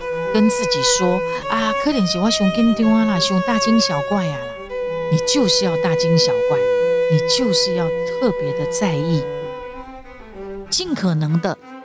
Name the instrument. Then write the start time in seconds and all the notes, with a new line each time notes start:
violin
0.00 B4
1.41 C#5
1.89 D#5
2.82 C#5
4.69 B4